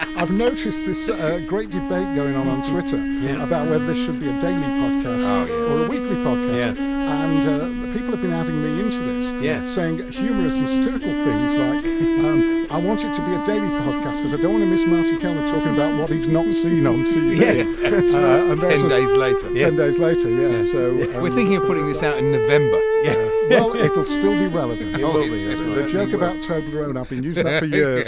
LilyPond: \new Staff \with { instrumentName = "viola" } { \time 4/4 \tempo 4 = 71 dis'2 cis'2 | b4 cis'4 b8 ais8 b4 | cis'4 b2. | c'4 d'4 e'4 d'4~ |
d'4 e'4 d'4 e'4~ | e'4 f'4 g'4 f'4~ | f'4 g'4 a'2 | g'8 d'8 dis'2. | }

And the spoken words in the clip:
I've noticed this uh, great debate going on on Twitter Yeah. about whether this should be a daily podcast Oh, yes. or a weekly podcast. Yeah. And uh, people have been adding me into this, Yeah. saying humorous and satirical things like, um, "I want it to be a daily podcast because I don't want to miss Martin Kelner talking about what he's not seen on TV." Yeah, uh, and Ten days later. Ten days later, yeah. So We're um, thinking of putting this out in November. Yeah. well, it'll still be relevant. It Oh, will be. That's it right. The joke about Toblerone, I've been using that for years.